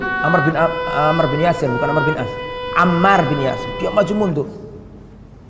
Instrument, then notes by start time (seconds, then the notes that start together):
oboe
0.00 F#4
0.55 B4
1.65 A#4
2.16 B4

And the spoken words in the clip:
Amr bin Amr bin Yasir bukan Amr bin As. Ammar bin Yasir. Dia maju mundur.